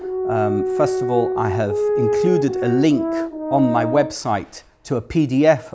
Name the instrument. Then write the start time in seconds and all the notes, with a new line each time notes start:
horn
0.00 F#4
1.66 G#4
2.47 F#4
2.89 E4
3.31 D#4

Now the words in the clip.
um, first of all, I have included a link on my website to a PDF